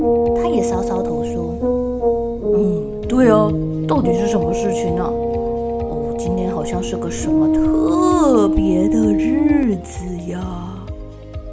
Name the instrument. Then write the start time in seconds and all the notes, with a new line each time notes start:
tuba
0.00 A#3
1.60 B3
2.00 A#3
2.41 G#3
3.20 D#3
4.03 A#3
7.22 D#4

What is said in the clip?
他也搔搔头说：“嗯，对啊，到底是什么事情呢？哦，今天好像是个什么特别的日子呀。”